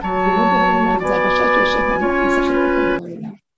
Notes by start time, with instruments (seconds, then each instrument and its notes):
0.00 bassoon F#3, clarinet F#4, oboe C#5, flute A5
0.99 bassoon B3, oboe D5, flute G#5
2.00 bassoon C#4, clarinet F4, oboe C#5
2.52 oboe B4